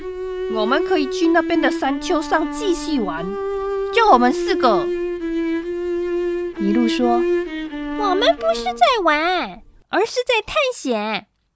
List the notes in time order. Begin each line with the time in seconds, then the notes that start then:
0.00 F#4
1.36 E4
1.83 D4
3.17 G4
4.07 F4
5.20 E4
5.63 F4
6.56 E4
7.01 F4
7.46 D#4
7.70 D4
8.37 A#3